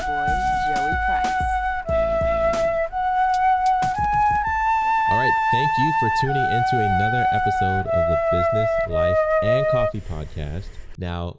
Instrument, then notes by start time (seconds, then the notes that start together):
flute
0.00 F#5
1.84 E5
2.89 F#5
3.94 G#5
4.43 A5
6.26 F#5
7.84 E5
8.89 D#5